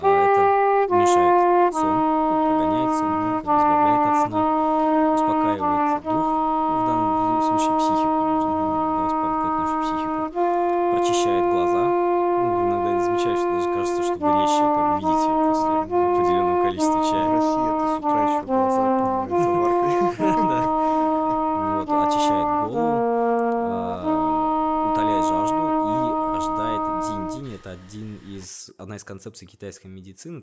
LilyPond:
\new Staff \with { instrumentName = "saxophone" } { \time 4/4 \tempo 4 = 70 g'4 f'4 dis'2 | d'4 dis'4. d'8 dis'4~ | dis'1 | f'1~ |
f'8 d'4 dis'4 f'4 dis'8~ | dis'4 d'8 c'4 f'4 dis'8~ | dis'4. d'4 ais4. | dis'1 | }